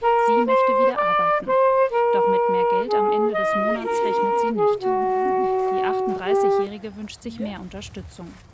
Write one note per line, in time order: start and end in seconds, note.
0.01 0.45 A#4
0.45 0.93 C5
0.94 1.42 D5
1.46 1.90 C5
1.90 2.85 A#4
2.85 3.32 G#4
3.32 3.79 D#5
3.83 4.53 A#4
4.53 4.76 G#4
4.77 6.20 F#4
6.22 6.67 G4